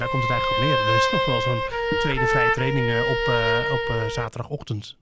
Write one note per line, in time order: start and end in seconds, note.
0.00 1.71 C5
1.71 2.14 A#4
2.16 2.56 A4
2.56 4.28 A#4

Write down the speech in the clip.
Daar komt het eigenlijk op neer. Er is nog wel zo'n tweede vrije training eh, op, eh, op eh, zaterdagochtend.